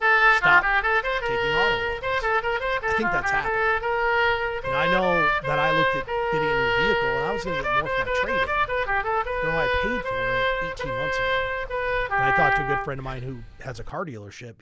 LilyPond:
\new Staff \with { instrumentName = "oboe" } { \time 4/4 \tempo 4 = 149 a'4 f'8 g'8 a'8 c''8 ais'4~ | ais'4 c''8 a'8 ais'8 c''8 a'8 f'8 | g'8 a'4 ais'2 c''8~ | c''8 d''4 c''4. ais'4~ |
ais'2~ ais'8 c''8 d''8 c''8 | b'8 c''8 d''8 b'8 g'8 a'8 b'4~ | b'4 c''4.~ c''16 b'16 c''4~ | c''4 b'4 g'2 | }